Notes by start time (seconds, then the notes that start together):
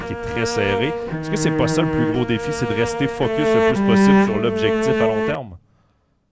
0.00 A#3
1.11 D#3
2.14 A#3
3.23 A3
3.75 G3
4.27 A3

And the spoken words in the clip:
qui est très serré. Est-ce que c'est pas ça le plus gros défi, c'est de rester focus le plus possible sur l'objectif à long terme?